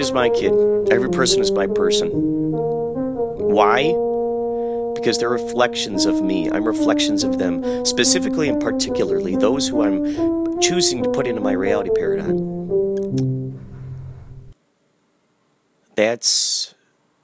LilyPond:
\new Staff \with { instrumentName = "tuba" } { \time 4/4 \tempo 4 = 142 c'8 ais8 gis4 g8 f8 g4 | gis4 dis4 ais4 c'8 ais8 | gis4 ais2.~ | ais2 dis'2 |
d'4 c'4 b4 c'4 | d'8 c'8 b8 g8 c'4 d'4 | e'4 f'4 b4 c'8 ais8 | a8 g8 f4 g4 c4 | }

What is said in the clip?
is my kid. Every person is my person. Why? Because they're reflections of me. I'm reflections of them. Specifically and particularly those who I'm choosing to put into my reality paradigm. That's